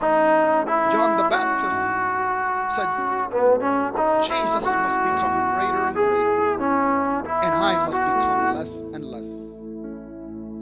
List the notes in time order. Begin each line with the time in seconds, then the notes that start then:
0.01 D#4
0.66 E4
1.32 F#4
3.31 B3
3.60 C#4
3.97 D#4
4.29 E4
4.64 F#4
5.95 G#4
6.58 C#4
7.25 E4
7.91 F#4